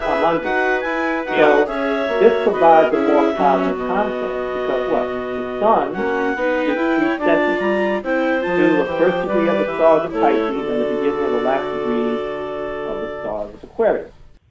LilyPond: <<
  \new Staff \with { instrumentName = "clarinet" } { \time 4/4 \tempo 4 = 144 e''4 fis''4 gis''4 fis''4 | e''2 dis''4 e''4~ | e''4 dis''2.~ | dis''2~ dis''16 fis''4.~ fis''16 |
g''4~ g''16 a''4 ais''4 g''8.~ | g''16 a''4 g''4 d''4 e''8.~ | e''16 cis''4 d''2~ d''8.~ | d''1 | }
  \new Staff \with { instrumentName = "clarinet" } { \time 4/4 b'1 | cis''2 b'8 ais'8 gis'4 | fis'1~ | fis'2.~ fis'16 b'8.~ |
b'8. cis''8 d''2 c''8.~ | c''2~ c''16 b'4.~ b'16~ | b'16 a'2.~ a'8.~ | a'1 | }
  \new Staff \with { instrumentName = "viola" } { \time 4/4 gis'4 fis'4 e'4 fis'4 | gis'4 fis'2 e'4 | cis'4 b2.~ | b2~ b16 cis'4 dis'8.~ |
dis'16 e'4 f'2 e'8.~ | e'16 f'4 g'2~ g'8.~ | g'16 e'4 fis'2~ fis'8.~ | fis'1 | }
  \new Staff \with { instrumentName = "bassoon" } { \time 4/4 e'4 dis'4 e'4 dis'4 | cis'4 ais4 b4 cis'4 | fis4 b,2.~ | b,2~ b,16 ais4 b8.~ |
b16 e'4 d'4 g4 c'8.~ | c'16 f4 e8 f8 g4 e8.~ | e16 a4 d2~ d8.~ | d1 | }
>>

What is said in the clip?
come under. Yeah. So this provides a more cosmic context because what? The sun is precessing through the first degree of the stars of Pisces and the beginning of the last degree of the stars of Aquarius.